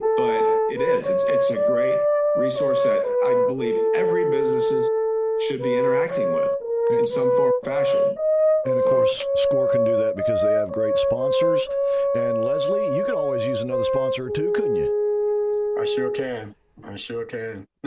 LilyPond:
\new Staff \with { instrumentName = "horn" } { \time 4/4 \tempo 4 = 118 a'4. b'8 cis''4 d''4~ | d''4 cis''4 b'4 a'4~ | a'2. b'4 | cis''4 ais'4 b'4 cis''4 |
dis''4 c''4 cis''2 | dis''4 cis''4 c''4 cis''4~ | cis''2. c''4 | gis'1 | }